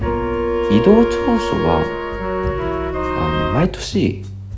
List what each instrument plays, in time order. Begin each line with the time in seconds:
0.00 bassoon A#3, clarinet F4, oboe A#4, flute C#5
1.86 bassoon G#3
2.18 bassoon F#3, clarinet F#4
2.57 bassoon E4
2.92 bassoon D#4, oboe C5, flute D#5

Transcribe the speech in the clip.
移動調書はあの毎年